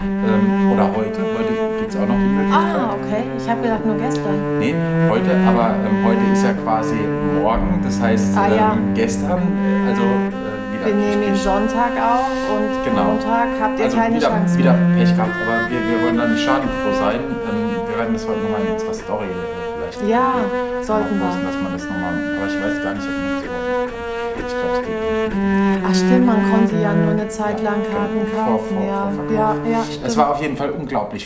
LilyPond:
\new Staff \with { instrumentName = "cello" } { \time 4/4 \tempo 4 = 64 g4 a4 g4 c4 | d4 e8 fis8 g4 d4 | g,2 g4 c'4~ | c'2.~ c'16 f8.~ |
f16 f'8 e'8 d'8 c'8 ais4 a8.~ | a16 ais4 b4 cis'4 d'8.~ | d'8 cis'8 b8 ais8 b8 a8 g8 fis8 | g8 e8 a2 d4 | }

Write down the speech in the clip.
ähm, oder heute, heute gibt es auch noch die Möglichkeit. Ah, okay. Ich habe gedacht, nur gestern. Nee, heute, aber ähm, heute ist ja quasi morgen, das heißt Ah, ja. ähm, gestern, äh, also äh, wieder Wir nehmen ihn. Sonntag auf und Genau. Montag habt ihr Also keine wieder, Chance wieder mehr. Pech gehabt, aber wir, wir wollen da nicht schadenfroh sein. Ähm, wir werden das heute nochmal in unserer Story äh, vielleicht Ja, sollten mal wir. posten, dass man das nochmal, aber ich weiß gar nicht, ob man das überhaupt noch kann. Ich glaube, es geht nämlich nicht mehr. Ach stimmt, man konnte ja nur eine Zeit Ja, lang Karten vor- kaufen. vor- ja. Vorverkauf. ja, ja, stimmt. Es war auf jeden Fall unglaublich.